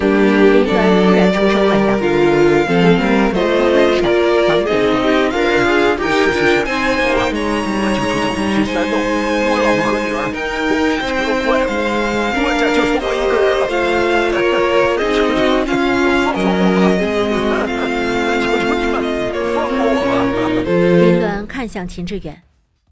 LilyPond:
<<
  \new Staff \with { instrumentName = "violin" } { \time 4/4 \tempo 4 = 90 g'4 d''2 f''4~ | f''4 dis''4 d''4 dis''4 | f''4 g''4 gis''8. g''16 ais''4~ | ais''4 gis''2~ gis''8 g''8~ |
g''4. f''2 dis''8~ | dis''8 f''4 cis''4 dis''4 f''8~ | f''8 dis''2 f''4.~ | f''8 dis''8 cis''2 c''4 | }
  \new Staff \with { instrumentName = "violin" } { \time 4/4 d'4 a'4 ais'2 | a'8 ais'8 c''4 ais'4 gis'8 g'8 | f'4 ais'4 c''4 cis''4~ | cis''4 c''2~ c''8 ais'8~ |
ais'8 c''2 ais'4 c''8~ | c''4. ais'4 gis'8 fis'8 f'8~ | f'8 ais'4 gis'8 fis'8 f'4.~ | f'2 ais'4 a'4 | }
  \new Staff \with { instrumentName = "viola" } { \time 4/4 ais4 d'4 g'4 f'4 | c'4 f'2 dis'4 | ais'8 gis'8 g'8 f'8 dis'2~ | dis'1~ |
dis'2~ dis'8 d'4 g'8~ | g'8 f'2 dis'4 cis'8~ | cis'4. c'2~ c'8~ | c'4 ais8 c'8 cis'8 dis'8 f'4 | }
  \new Staff \with { instrumentName = "cello" } { \time 4/4 g4 fis4 g4 d4 | f8 g8 a4 ais4 c'4 | d'4 dis'8 d'8 c'8 ais8 gis8 g8 | gis8 g8 gis2~ gis8 dis'8~ |
dis'8 c'4 gis4 ais4.~ | ais8 a4 ais4 c'4 cis'8~ | cis'8 fis4 gis4 a4.~ | a4 ais4 ais,4 f4 | }
>>